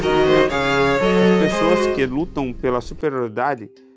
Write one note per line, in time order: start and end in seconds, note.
0.00 0.49 D#3
0.00 0.49 F#4
0.00 0.25 A#4
0.00 0.50 D#5
0.25 0.48 C5
0.48 0.99 C#3
0.48 0.99 G#4
0.48 1.47 C#5
0.48 0.99 F5
0.99 1.49 F#3
0.99 1.49 A4
0.99 2.00 D#5
1.50 2.00 G#3
1.50 1.75 G#4
1.50 1.99 C5
1.76 2.01 F#4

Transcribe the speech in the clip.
sentimento. As pessoas que lutam pela superioridade